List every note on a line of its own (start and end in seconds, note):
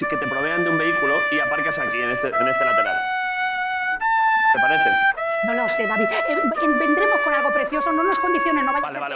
0.01 2.30 D5
2.31 2.85 E5
2.85 3.99 F#5
4.00 4.56 A5
4.56 5.13 G5
5.16 6.55 E5
6.55 7.69 D5
7.71 8.85 C#5